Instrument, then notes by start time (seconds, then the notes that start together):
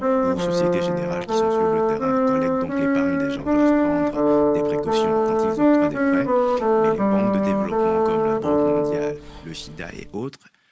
bassoon
0.00 C4
0.36 F3
1.27 A3
1.98 C4
2.67 C#4
3.44 D4
4.13 D3
4.85 A3
5.56 D4
5.93 C#4
6.25 B3
6.59 A3
6.97 G3
7.69 A3
8.42 D3